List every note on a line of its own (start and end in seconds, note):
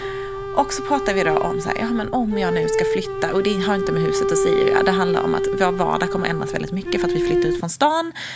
0.00 2.26 G4
2.30 3.04 A4
3.04 6.84 G4
6.85 7.61 F4